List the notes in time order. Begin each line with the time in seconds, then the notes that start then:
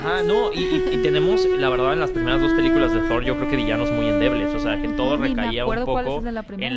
0.00 G#4
0.55 F#4
2.14 E4
3.23 D4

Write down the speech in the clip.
Ajá, no, y, y- y tenemos, la verdad, en las primeras dos películas de Thor, yo creo que villanos muy endebles, o sea, que todo recaía un poco la en